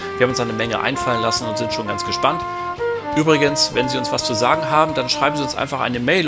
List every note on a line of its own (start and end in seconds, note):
0.00 0.93 G4
0.95 1.41 F4
1.41 1.86 D#4
1.86 2.78 F4
2.78 3.01 A#4
3.01 3.25 D4
3.25 3.72 D#4
3.74 4.19 D4
4.19 5.11 D#4
5.11 5.55 D4